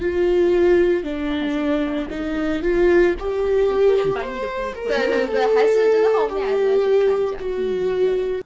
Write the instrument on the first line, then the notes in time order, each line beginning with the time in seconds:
viola
0.00 F4
1.03 D4
2.10 D#4
2.62 F4
3.19 G4
4.21 C5
4.75 A#4
5.27 A4
6.29 G4
7.39 F#4